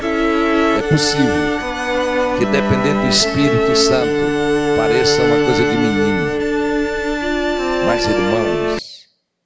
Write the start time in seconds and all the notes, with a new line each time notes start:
0.00 C#4 E4 A4 E5
0.80 D4 F#5
1.61 B3 B4
2.39 G3 E5
3.19 A3 C#4 A4
3.99 D3 D4 F#5
6.39 D4 A5
7.21 F4 D5
7.57 C4
7.99 A#3
8.37 A3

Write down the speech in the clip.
é possível que depender do Espírito Santo pareça uma coisa de menino. Mas, irmãos,